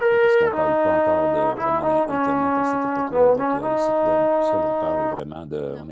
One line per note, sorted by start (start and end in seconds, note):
0.00 0.52 A#4
0.52 1.55 D#4
1.56 1.82 E4
1.82 2.08 D#4
2.08 3.11 C#4
3.11 3.37 B3
3.37 3.61 C#4
3.61 5.17 D#4